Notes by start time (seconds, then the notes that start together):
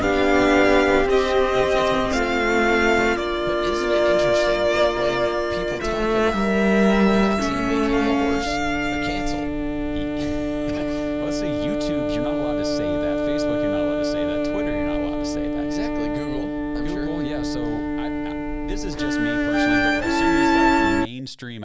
0.00 B3 D4 G4 F5
1.04 C4 D#5
2.12 A3 F4 F5
3.16 A#3 D4 D5
5.80 A3 E5
6.32 G3 A#4
7.37 A3 C#4 A4
7.91 F5
8.42 D3 D4
9.48 F#5
18.97 D4
19.52 G5
20.01 C#4 E4 A5